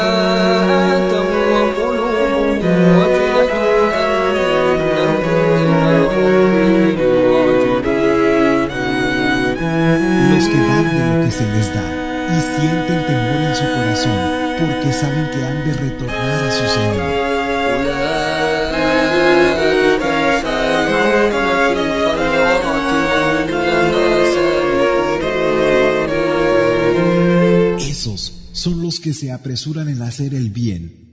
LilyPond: <<
  \new Staff \with { instrumentName = "violin" } { \time 4/4 \tempo 4 = 69 cis''2. dis''4 | e''4 dis''4 cis''2 | b'4 e''4 fis''4 gis''4~ | gis''4 fis''2.~ |
fis''2~ fis''8 gis''4 f''8~ | f''8 fis''4 gis''4 fis''8 f''8 fis''8~ | fis''8 f''8 dis''8 f''8 fis''4 f''8 dis''8 | cis''4 dis''4 cis''4 c''4 | }
  \new Staff \with { instrumentName = "violin" } { \time 4/4 ais'4. b'8 cis''4 b'4~ | b'8 cis''4 b'4 ais'16 gis'16 ais'4 | fis'4 gis'4 b'2~ | b'1~ |
b'2~ b'8 dis''4 cis''8~ | cis''4. c''4 ais'8 cis''8 dis''8 | c''8 cis''8 dis''8 c''8 cis''4 c''4~ | c''8 ais'8 c''4 ais'4. a'8 | }
  \new Staff \with { instrumentName = "viola" } { \time 4/4 fis'2~ fis'8 cis'8 fis'4 | gis'8 fis'4. gis'8 cis'8 fis'8 e'8 | dis'4 e'4 dis'4 e'4~ | e'4 dis'2.~ |
dis'2~ dis'8 gis'4.~ | gis'8 ais'4 dis'8 f'8 fis'8 ais'8 gis'8~ | gis'2 cis'8 dis'8 f'4~ | f'4 fis'4 f'2 | }
  \new Staff \with { instrumentName = "cello" } { \time 4/4 fis4. gis8 ais4 f8 b8 | gis8 ais8 b8 dis8 e4 fis4 | b,4 cis'4 b,4 e8 fis8 | gis8 e8 b2.~ |
b2~ b8 c'4 cis'8~ | cis'8 ais4 c'8 cis'8 dis'8 cis'8 c'8 | gis8 cis'4 c'8 ais4 a4 | ais4 a4 ais8 ais,8 f4 | }
>>